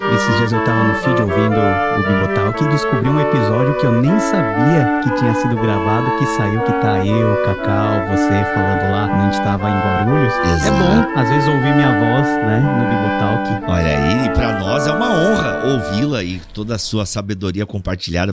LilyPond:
<<
  \new Staff \with { instrumentName = "flute" } { \time 4/4 \tempo 4 = 119 d''4 cis''4 d''8 e''8 f''4 | e''2 d''2 | e''4 fis''4 gis''4 a''4~ | a''4 fis''4 d''4 e''4 |
fis''2 g''4 fis''4 | g''2 a''4 fis''4~ | fis''4 g''2 e''4~ | e''4 d''2. | }
  \new Staff \with { instrumentName = "oboe" } { \time 4/4 ais'4 a'4. cis''8 d''4~ | d''4 cis''4 a'4 b'4 | a'2 b'4 cis''4~ | cis''2 b'4. a'8~ |
a'2 b'4 c''4 | d''4 c''8 ais'8 a'2~ | a'4 b'2 a'4~ | a'8 g'8 fis'2. | }
  \new Staff \with { instrumentName = "clarinet" } { \time 4/4 g'8 f'8 e'4 f'8 g'8 a'4 | ais'8 g'8 e'8 a'16 g'16 fis'2 | e'4 d'2 e'4~ | e'4 cis'4 fis'4 e'4 |
d'2. a'4 | g'8 f'8 e'2 d'4~ | d'2.~ d'8 b8 | cis'4 a2. | }
  \new Staff \with { instrumentName = "bassoon" } { \time 4/4 g4 a8 g8 f8 e8 d4 | g4 a4 d4 b4 | cis'4 d'4 b4 a4~ | a4 ais4 b4 cis'4 |
d'4 d4 g4 a4 | b4 c'4 cis'4 d'4 | d4 g2 a4 | a,4 d2. | }
>>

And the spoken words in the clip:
Esses dias eu tava no feed ouvindo o Bibotalk e descobri um episódio que eu nem sabia que tinha sido gravado, que saiu, que tá eu, Cacau, você falando lá, quando a gente tava em Guarulhos. Exato. É bom, às vezes, ouvir minha voz, né, no Bibotalk. Olha aí, e pra nós é uma honra ouvi-la e toda a sua sabedoria compartilhada